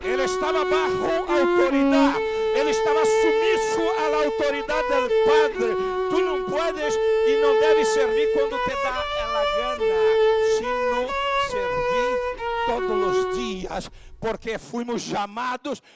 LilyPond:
\new Staff \with { instrumentName = "violin" } { \time 4/4 \tempo 4 = 141 fis'2. f'4 | cis'4 a'2.~ | a'2. b'4 | a'4 fis'2. |
a'1 | b'8 cis''8 d''2 a'4~ | a'4 b'4 cis''4 b'4~ | b'4 ais'4 fis'2 | }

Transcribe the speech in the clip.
Ele estava bajo autoridade, ele estava sumisso à autoridade do Padre. Tu não puedes e não deves servir quando te dá a gana, sino servir todos os dias, porque fomos chamados